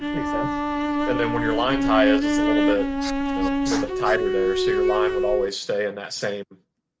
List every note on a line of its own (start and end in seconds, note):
0.00 1.65 D4
1.68 2.22 C#4
2.22 2.75 D4
2.75 3.86 C#4
3.88 5.49 F#4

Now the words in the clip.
Makes sense. And then when your line tie is, it's a little bit, you know, a little bit tighter there. So your line would always stay in that same